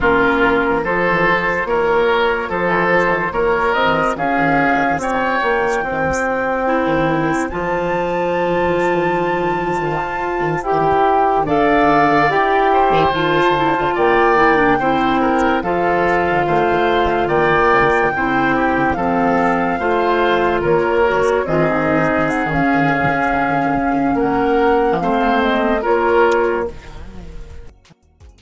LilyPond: <<
  \new Staff \with { instrumentName = "flute" } { \time 4/4 \tempo 4 = 72 ais'4 c''4 cis''4 c''4 | cis''8 dis''8 f''4 g''2~ | g''4 a''2.~ | a''8. g''4 f''4 g''4 a''16~ |
a''8. g''2 f''4~ f''16~ | f''8. g''2 f''4~ f''16~ | f''8. cis''4 dis''4 fis''16 f''4~ | f''4 fis''4 f''8 dis''8 cis''4 | }
  \new Staff \with { instrumentName = "oboe" } { \time 4/4 f'4 a'4 ais'4 a'4 | ais'4 gis'4 cis''4 c''4~ | c''1~ | c''4.~ c''16 d''4. c''8.~ |
c''8. d''4 c''8 ais'8 a'4 c''16~ | c''8. d''4 c''8 g'8 a'4 c''16~ | c''8. ais'4 gis'2~ gis'16~ | gis'4 ais'4 c''4 ais'4 | }
  \new Staff \with { instrumentName = "clarinet" } { \time 4/4 cis'4 f'2.~ | f'1 | e'4 f'2.~ | f'8. g'4 a'4 g'4 f'16~ |
f'16 e'16 f'8. e'16 d'16 e'4 f'4~ f'16~ | f'4.~ f'16 e'4 c'4 f'16~ | f'4~ f'16 fis'8 f'16 dis'4 cis'4~ | cis'2 c'4 f'4 | }
  \new Staff \with { instrumentName = "bassoon" } { \time 4/4 ais4 f4 ais4 f4 | ais8 c'8 cis'4 c'8 ais8 c'4~ | c'4 f2~ f8. f'16~ | f'8. e'4 d'4 e'4 f'16~ |
f'8. ais4 c'4 f4 a16~ | a8. ais4 c'4 f4 a16~ | a8. ais4 c'4~ c'16 cis'4~ | cis'4 ais4 a4 ais4 | }
>>